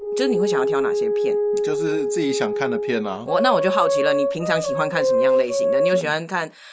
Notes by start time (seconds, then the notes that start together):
0.00 G#4
3.25 C#5
4.39 D#5
4.64 C#5
4.92 C5
5.47 C#5